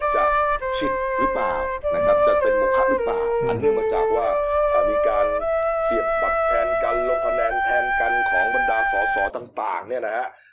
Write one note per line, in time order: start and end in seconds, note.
0.00 0.58 D5
0.60 1.80 C5
1.82 2.40 D5
2.40 2.98 C5
2.98 3.58 A#4
3.61 4.20 A4
4.20 5.39 D5
5.39 7.49 E5
7.49 9.29 G5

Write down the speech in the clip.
จะผิดหรือเปล่านะครับ จะเป็นโมฆะหรือเปล่าอืมอันเนื่องมาจากว่าอ่ามีการเสียบบัตรแทนกันลงคะแนนแทนกันของบรรดาสสต่าง ๆ เนี่ยนะฮะ